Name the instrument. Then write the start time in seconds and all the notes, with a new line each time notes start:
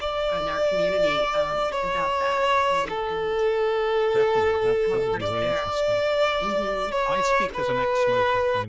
violin
0.00 D5
1.72 C#5
2.88 A4
5.20 D5
6.91 C#5
7.53 B4